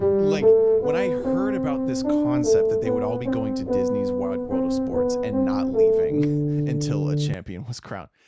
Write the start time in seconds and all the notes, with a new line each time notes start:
0.00 G3
0.41 A3
0.82 B3
1.24 C4
2.04 D4
2.44 A3
2.84 B3
3.24 C4
3.68 B3
4.50 C4
4.92 B3
5.32 C4
5.73 A3
6.09 D3